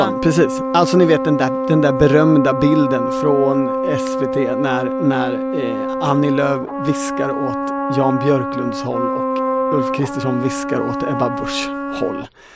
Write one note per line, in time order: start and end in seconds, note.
0.00 6.67 C4
6.69 8.90 C#4
8.90 10.01 C4
10.05 12.26 C#4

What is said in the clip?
ja. precis. Alltså ni vet den där, den där berömda bilden från SVT när, när eh, Annie Lööf viskar åt Jan Björklunds håll och Ulf Kristersson viskar åt Ebba Busch håll.